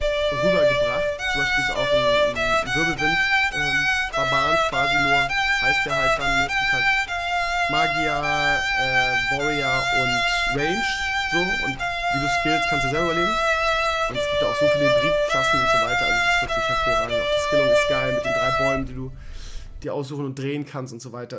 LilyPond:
\new Staff \with { instrumentName = "violin" } { \time 4/4 \tempo 4 = 102 d''2 fis''4 d''4 | e''8 fis''8 g''4 fis''4 e''4 | f''4 g''4 e''8 f''8 g''4 | f''2 g''2 |
f''2 g''2 | f''2 e''2 | d''2 e''4 f''4 | e''4 d''2 e''4 | }